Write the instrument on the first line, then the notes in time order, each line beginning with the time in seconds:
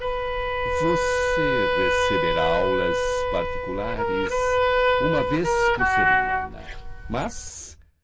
oboe
0.00 B4
3.97 A#4
4.29 B4
5.43 A#4
5.78 F#4